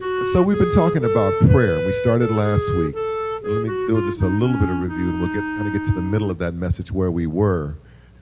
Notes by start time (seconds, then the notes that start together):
0.00 F#4
0.49 G#4
0.98 A4
1.46 B4
2.18 A4
2.41 G#4
2.93 A4
3.41 G#4
3.65 F#4
3.91 F4
4.16 D#4
4.40 C#4
4.86 D#4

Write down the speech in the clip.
And so we've been talking about prayer, and we started last week. And let me do just a little bit of review, and we'll get kind of get to the middle of that message where we were.